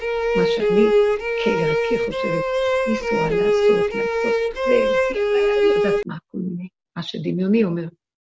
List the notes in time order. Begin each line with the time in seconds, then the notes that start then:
0.00 A#4
0.59 G#4
1.19 A#4
2.10 C5
3.01 A#4
3.30 G#4
3.90 A#4
4.55 C5
5.13 G#4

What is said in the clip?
מה שאני כערכי חושבת, לנסוע, לעשות, לעשות, זה נטייה, אני לא יודעת מה, כל מיני, מה שדמיוני אומר.